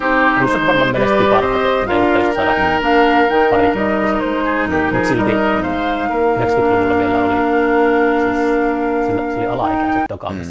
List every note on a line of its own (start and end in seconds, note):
0.00 0.46 C4
0.00 0.93 D#4
0.00 0.47 G4
0.00 0.95 C5
0.46 0.93 G#3
0.46 0.94 C5
0.94 1.39 G3
0.94 1.86 G4
0.94 1.40 B4
0.94 1.40 D5
1.39 1.86 C4
1.39 1.87 C5
1.39 1.86 D#5
1.86 2.36 D4
1.86 2.32 F4
1.86 4.44 A#4
1.86 2.33 F5
2.34 2.81 D#4
2.34 2.80 D#4
2.34 2.81 G5
2.80 3.28 A#3
2.80 3.27 D4
2.80 3.29 F5
3.29 3.73 D#3
3.29 3.51 D#4
3.29 3.51 G5
3.51 3.75 D4
3.51 3.75 F5
3.73 4.20 G3
3.73 6.56 D#4
3.73 4.19 D#5
4.19 4.69 G#3
4.19 4.66 C5
4.44 4.67 G#4
4.68 4.90 D#3
4.68 4.92 G4
4.68 5.15 A#4
4.90 5.13 F3
4.90 5.15 G#4
5.16 5.63 G3
5.16 5.62 A#4
5.16 5.62 D#5
5.62 6.10 G#3
5.62 6.09 C5
5.62 9.61 F5
6.09 9.61 A#3
6.09 10.06 A#4
6.57 9.60 D4
9.60 10.06 D#4
9.60 10.06 G5